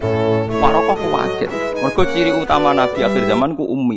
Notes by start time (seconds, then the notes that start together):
0.00 A2 C#4 E4 A4
0.48 A3 E4 A4 C#5
0.95 G#3 F#4 D#5
1.22 F#3
1.49 G#3 E4 B4 E5
1.71 D#4 G#5
1.93 A#3 C#4 C#5 F#5
2.44 B3 F#4 B4 D5
2.95 G3 G4 E5